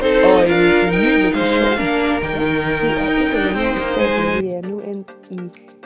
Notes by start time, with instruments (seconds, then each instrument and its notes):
0.00 cello C4, viola D#4, violin A4 C5
0.34 violin D#5
0.45 cello D4, viola F4, violin A#4 F5
0.86 viola D#4, cello D#4, violin G5
1.32 cello G#3, violin C5 F5
1.77 cello A#3, viola D4, violin A#4
2.21 cello D#3, viola D#4, violin G5
3.06 cello D#4
3.33 cello D4
3.53 cello C4, violin C5
3.78 cello A#3
3.98 cello G#3, violin G#5